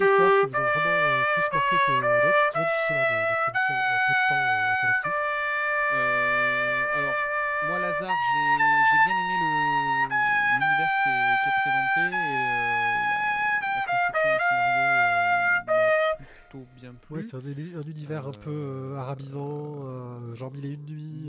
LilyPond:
\new Staff \with { instrumentName = "trumpet" } { \time 4/4 \tempo 4 = 119 g'4 d''2 cis''4 | d''4 e''2 fis''4~ | fis''2 d''2~ | d''1 |
ais''4 a''4 ais''2 | gis''4 g''2. | gis''2. g''8 f''8 | dis''8 f''2~ f''8 dis''4 | }